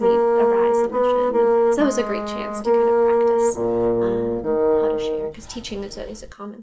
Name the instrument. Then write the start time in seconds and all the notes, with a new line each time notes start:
bassoon
0.00 A#3
0.91 B3
1.32 A#3
1.78 G#3
2.64 A#3
3.54 A#2
4.42 D#3